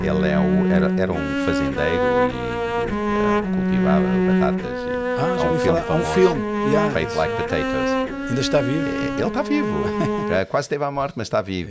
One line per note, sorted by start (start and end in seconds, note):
0.00 1.13 F#3
1.15 1.73 C#4
1.75 2.30 B3
2.30 2.88 A#3
2.90 3.43 G#3
3.43 4.58 F#3
4.62 5.77 B3
5.78 6.35 A#3
6.35 6.91 G#3
6.91 7.48 A#3
7.48 8.06 C4
8.09 9.24 C#4
9.24 10.38 G#3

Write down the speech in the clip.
Ele é o, era, era um fazendeiro e uh, cultivava batatas. E ah, já há um ouvi filme falar. Famoso, um filme. Yeah, Feito Like Potatoes. Ainda está vivo? É, ele está vivo. É, quase teve a morte, mas está vivo.